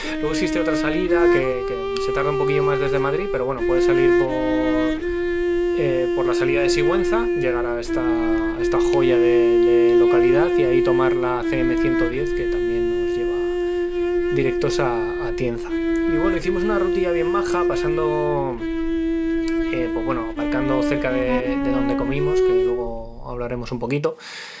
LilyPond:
\new Staff \with { instrumentName = "viola" } { \time 4/4 \tempo 4 = 84 dis'4. f'8 g'2~ | g'4 f'4 dis'4 f'4~ | f'2. e'4 | f'1 |
e'4 f'2.~ | f'2 e'4 f'4~ | f'2 e'2~ | e'8 d'4 cis'16 b16 cis'4 fis'4 | }